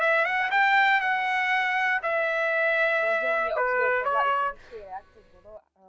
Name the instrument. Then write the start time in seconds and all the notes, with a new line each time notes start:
trumpet
0.00 E5
0.25 F#5
0.51 G5
1.00 F#5
2.02 E5
3.56 B4
4.04 C#5